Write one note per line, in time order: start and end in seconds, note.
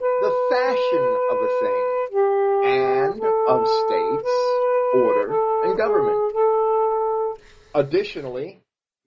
0.00 2.09 B4
2.09 3.14 G4
3.18 4.22 A4
4.22 5.25 B4
5.25 5.78 A4
5.81 6.32 G#4
6.32 7.37 A4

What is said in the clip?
the fashion of a thing, and of states, order, and government. Additionally,